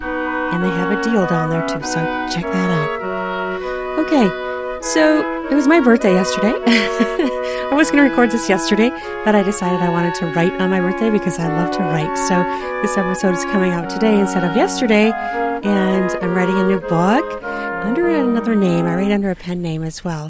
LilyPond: <<
  \new Staff \with { instrumentName = "flute" } { \time 4/4 \tempo 4 = 100 b'4 cis''4 dis''8 e''8 fis''4 | e''2 dis''2 | b'4 cis''4 dis''4 e''4 | dis''4 gis''2. |
a''4 gis''2 fis''4 | a''4 gis''2 fis''4~ | fis''4 f''4 dis''4 cis''4 | c''4 ais'2 gis'4 | }
  \new Staff \with { instrumentName = "oboe" } { \time 4/4 fis'2. b'4 | cis''4 ais'4 b'2 | gis'4 ais'4 b'4 cis''4 | b'2. cis''4~ |
cis''2. a'8 b'8 | cis''4 d''4 cis''4 ais'4~ | ais'4 gis'4 fis'8 gis'8 ais'4 | dis'4 f'4 dis'2 | }
  \new Staff \with { instrumentName = "clarinet" } { \time 4/4 dis'4 cis'4 b8 cis'8 dis'4 | cis'8 gis'8 fis'2. | e'2 fis'2~ | fis'4 e'2 gis'4 |
fis'2 f'4 fis'4~ | fis'2 f'4 cis'4~ | cis'4 b8 cis'8 dis'8 f'8 g'4 | gis'4 gis8 f8 g4 c'4 | }
  \new Staff \with { instrumentName = "bassoon" } { \time 4/4 b4 ais4 b4 b,4 | ais4 fis4 b2 | e'4 dis'8 cis'8 b4 ais4 | b4 e4 e'4 f'4 |
fis'4 cis'2 d'4 | cis'4 b4 cis'4 fis4~ | fis4 gis8 ais8 b4 ais4 | gis4 cis4 dis4 gis,4 | }
>>